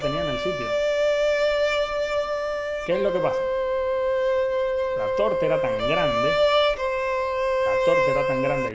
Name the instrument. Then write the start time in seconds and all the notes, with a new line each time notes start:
violin
0.00 D5
2.89 C5
5.79 D5
6.77 C5